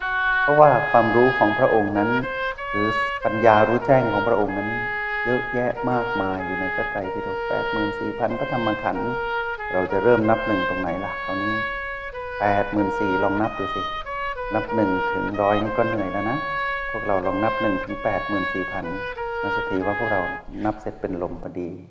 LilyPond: \new Staff \with { instrumentName = "oboe" } { \time 4/4 \tempo 4 = 94 fis'4 gis'2 ais'8 c''8 | cis''4 c''4 ais'4 gis'4~ | gis'4 ais'4 gis'4 ais'4~ | ais'4 c''4 ais'4 gis'8 ais'8 |
c''4 cis''2 b'4 | ais'4 dis''4 cis''8 b'8 ais'4 | dis''8 c''8 cis''2 c''4 | cis''4. b'8 ais'4 gis'4 | }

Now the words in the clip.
เพราะว่าความรู้ของพระองค์นั้นหรือปัญญารู้แจ้งของพระองค์นั้นเยอะแยะมากมายอยู่ในพระไตรปิฎกแปดหมื่นสี่พันพระธรรมขันธ์เราจะเริ่มนับหนึ่งตรงไหนล่ะคราวนี้แปดหมื่นสี่ลองนับดูสินับหนึ่งถึงร้อยนี่ก็เหนื่อยแล้วนะพวกเราลองนับหนึ่งถึงแปดหมื่นสี่พันมาสถีว่าพวกเรานับเสร็จเป็นลมพอดี